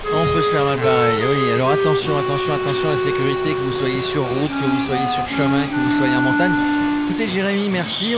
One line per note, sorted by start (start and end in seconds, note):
0.03 0.79 G#4
0.79 1.19 A4
1.19 1.60 G#4
1.63 2.02 G4
2.02 4.46 F#4
4.47 4.87 C#4
4.87 5.27 B3
5.28 5.68 C#4
5.68 7.29 D4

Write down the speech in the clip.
On peut se faire mal pareil, oui. Alors attention, attention, attention à la sécurité, que vous soyez sur route, que vous soyez sur chemin, que vous soyez en montagne. Écoutez Jérémy, merci.